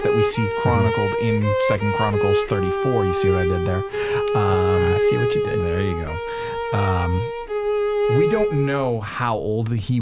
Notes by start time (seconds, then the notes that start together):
0.00 G#4
0.33 A#4
1.42 C5
1.79 A#4
2.12 G#4
2.49 G4
3.91 G#4
6.06 A#4
7.47 G#4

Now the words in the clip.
that we see chronicled in Second Chronicles thirty four. You see what I did there? Um, I see what you did. There you go. Um, we don't know how old he